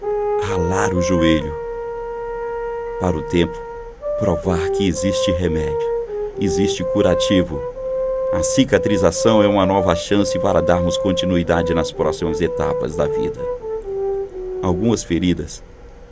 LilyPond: \new Staff \with { instrumentName = "horn" } { \time 4/4 \tempo 4 = 128 gis'4 ais'4 c''4 ais'4~ | ais'1~ | ais'8 d''4 g'4 c''4 ais'8~ | ais'4 gis'8 g'4 c''4. |
b'8 c''2 b'4 c''8~ | c''8 d''4 c''2~ c''8~ | c''8 b'4 g'8 a'8 b'4 a'8~ | a'8 b'8 a'8 g'4 fis'4. | }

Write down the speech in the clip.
ralar o joelho para o tempo provar que existe remédio, existe curativo. A cicatrização é uma nova chance para darmos continuidade nas próximas etapas da vida. Algumas feridas,